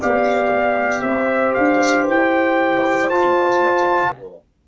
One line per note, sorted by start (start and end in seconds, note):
0.00 1.02 B3
0.00 3.10 G4
0.00 1.03 D5
0.00 1.01 F5
1.01 1.54 C4
1.01 4.12 C5
1.01 1.52 E5
1.53 2.08 D4
1.53 2.05 F5
2.08 3.11 E4
2.08 3.09 G5
3.09 4.12 F4
3.09 4.12 A5